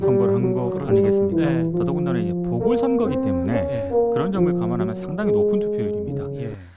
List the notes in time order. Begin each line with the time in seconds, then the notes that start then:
0.00 G3
0.41 F#3
0.88 G3
1.31 E3
1.72 F3
2.60 A#3
3.05 C4
3.51 C#4
3.90 A#3
4.37 F3
4.78 F#3
5.21 G#3
6.06 C#3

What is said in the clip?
선거를 한거 그렇죠. 아니겠습니까? 예. 더더군다나 이게 보궐선거기 때문에 예. 그런 점을 감안하면 상당히 높은 투표율입니다. 예.